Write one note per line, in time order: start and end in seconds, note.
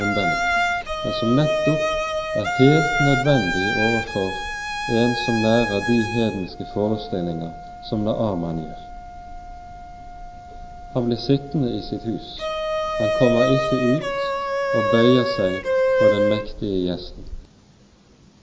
0.00 0.81 F5
0.86 2.44 D#5
2.44 3.24 F5
3.24 4.05 G5
4.06 6.48 G#5
6.48 12.36 F5
12.38 14.00 D#5
14.00 15.63 C#5
15.64 16.45 C5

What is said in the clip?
underlig, men som nettopp er helt nødvendig overfor en som nærer de hedenske forestillinger som Naaman gjør. Han blir sittende i sitt hus. Han kommer ikke ut og bøyer seg for den mektige gjesten.